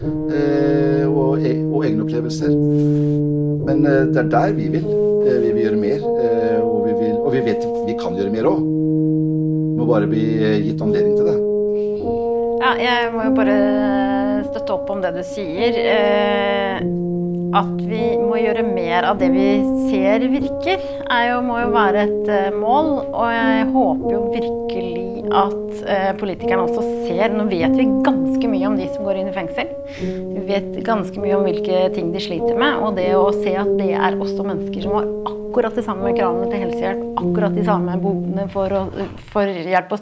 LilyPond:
\new Staff \with { instrumentName = "tuba" } { \time 4/4 \tempo 4 = 50 dis2 d4 dis4 | gis4 ais2 dis4~ | dis4 gis4 ais4 c'4 | cis'4 ais4 f4 ais4 |
c'4 cis'4 gis4 cis'8 c'8 | ais4 gis4 ais4 c'4 | cis'4 fis4 gis4 ais8 gis8 | g4 gis4 ais4 f4 | }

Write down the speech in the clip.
eh, og, e, og egne opplevelser. Men det er der vi vil. Vi vil gjøre mer, og vi, vil, og vi vet vi kan gjøre mer òg. Må bare bli gitt anledning til det. Ja, jeg må jo bare støtte opp om det du sier. Eh, at vi må gjøre mer av det vi ser virker, er jo, må jo være et eh, mål. Og jeg håper jo virkelig at eh, politikerne også ser Nå vet vi ganske mye om de som går inn i fengsel. Vi vet ganske mye om hvilke ting de sliter med. Og det å se at det er også mennesker som har akkurat de samme kravene til helsehjelp, akkurat de samme behovene for, å, for hjelp og